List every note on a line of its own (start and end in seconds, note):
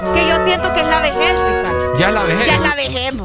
0.00 0.55 F#3
0.00 0.55 F#4
0.00 0.58 A4
0.00 0.54 D#5
0.54 1.10 G#3
0.54 1.10 B3
0.54 1.07 B4
0.54 1.08 E5
1.07 1.65 A#3
1.07 2.19 F#4
1.07 1.89 C#5
1.07 1.63 F#5
1.65 2.17 B3
1.65 2.18 D#5
1.91 2.46 B4
2.17 2.44 E3
2.17 2.44 G#4
2.17 2.72 C#5
2.44 2.72 F#3
2.44 2.57 F#4
2.44 2.72 A#4
2.57 2.71 E4